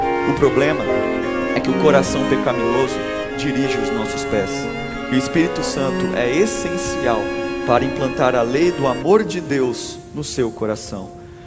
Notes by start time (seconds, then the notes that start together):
0.00 A#3 C#4 F4 A#4
0.37 D#4 F#4
0.43 C5
0.63 C#4
0.80 A3 C4 F4
1.21 A#3 C#5
1.44 C#4
1.65 F#3 A#4 D#5
2.05 G#3 C4 D#4
2.46 A#3 F4 A#4 C#5
2.84 C4 D#4 G#4 D#5
3.29 C#4 F5
4.10 C#3
4.92 C#4 G#4 C#5
5.33 B3
5.72 F#3 F#4 A#5
6.16 C#4 F4 G#5
8.62 A#3 A#5